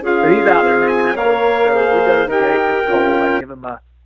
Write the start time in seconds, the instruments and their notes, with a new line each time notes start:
0.00 bassoon C#4, saxophone F4, clarinet G#4, trumpet F5
0.59 bassoon C4
0.87 trumpet G#5
1.14 bassoon A#3, saxophone A#4, clarinet C#5, trumpet F5
1.71 saxophone G#4, clarinet C5
2.25 bassoon D#4, saxophone G4, clarinet A#4, trumpet G5
2.85 bassoon C#4, saxophone F4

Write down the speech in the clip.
So he's out there hanging out with me. So we go to the gate and it's cold. I give him my